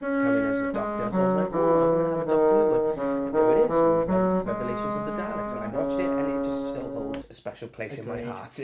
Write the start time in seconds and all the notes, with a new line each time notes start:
0.01 C#4
0.73 G#3
1.11 F#3
1.51 E3
2.25 D#3
2.95 C#3
3.32 D#3
3.68 E3
4.07 F#3
4.44 G#3
5.71 C#3